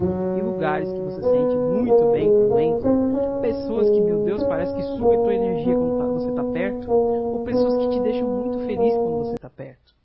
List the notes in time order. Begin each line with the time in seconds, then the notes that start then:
0.00 F#3
1.22 B3
1.87 A#3
2.19 G#3
2.50 A#3
2.83 C4
3.12 C#4
3.74 G#3
4.38 C#4
5.01 A#3
5.64 B3
6.88 A#3
7.51 B3
8.76 A#3